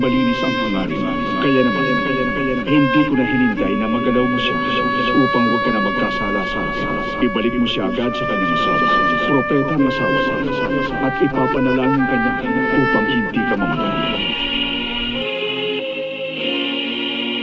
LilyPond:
\new Staff \with { instrumentName = "oboe" } { \time 4/4 \tempo 4 = 135 c''2 cis''2~ | cis''2 c''4 gis'4 | cis''1~ | cis''1~ |
cis''2 d''2~ | d''2 c''4. b'8 | c''8 g'4 a'8 b'8 a'8 g'4 | a'2 g'8 f'8 e'4 | }